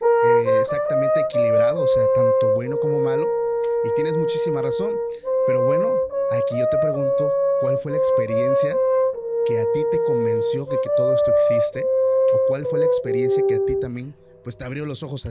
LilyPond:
\new Staff \with { instrumentName = "horn" } { \time 4/4 \tempo 4 = 138 ais'4 c''8 d''8 dis''4 d''4 | c''2 ais'2~ | ais'1 | c''2 cis''4 dis''4 |
cis''2 c''4 cis''4 | c''4 ais'2.~ | ais'8 c''8 d''2 c''4~ | c''4 b'4 g'2 | }